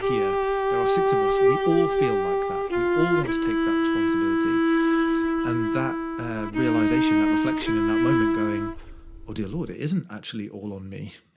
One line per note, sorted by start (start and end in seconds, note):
0.00 2.69 G4
2.69 3.24 F4
3.26 6.53 E4
6.53 7.62 D#4
7.65 8.74 E4